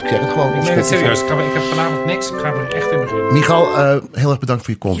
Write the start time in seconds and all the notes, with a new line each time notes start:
0.00 B3 D4 G4 G5
0.76 C4 E5
2.29 F#3 D5
2.35 A4
2.67 G#3 B3 B4
3.06 A3 C4 E4 C5
3.46 D4 F#4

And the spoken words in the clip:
Ik zeg het gewoon. Ik meen het serieus. Ik, ga, ik heb vanavond niks. Ik ga er echt in beginnen. Michal, eh, heel erg bedankt voor je komst.